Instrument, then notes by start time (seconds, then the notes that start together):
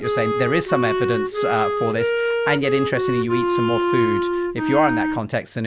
clarinet
0.00 G#4
0.65 F#4
1.31 G#4
1.95 A#4
2.60 G#4
2.91 F#4
3.26 F4
4.54 D#4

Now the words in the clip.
you're saying there is some evidence uh, for this and yet interestingly you eat some more food if you are in that context than